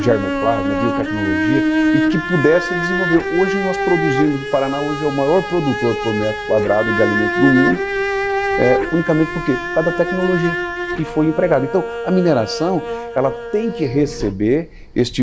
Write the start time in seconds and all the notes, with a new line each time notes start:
0.00 C#4
1.04 D#4
2.11 F4
3.20 G4
4.25 G#4
6.66 F4
7.74 G4
8.84 F4
10.98 A#3